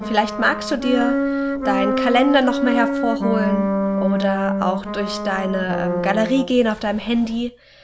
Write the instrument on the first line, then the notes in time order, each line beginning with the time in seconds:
bassoon
0.00 G#3
0.78 C#4
1.60 C4
2.40 C#4
3.19 G3
4.84 G#3
5.68 F3